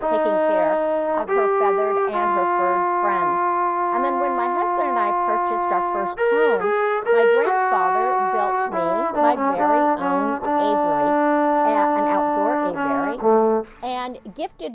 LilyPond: \new Staff \with { instrumentName = "trombone" } { \time 4/4 \tempo 4 = 141 dis'2. g'4~ | g'4 f'2.~ | f'1~ | f'2~ f'8 ais'4 gis'8~ |
gis'8 ais'4 fis'2~ fis'8~ | fis'8 e'4 d'8 cis'8 d'4 cis'8~ | cis'8 d'2.~ d'8~ | d'2 cis'4 a4 | }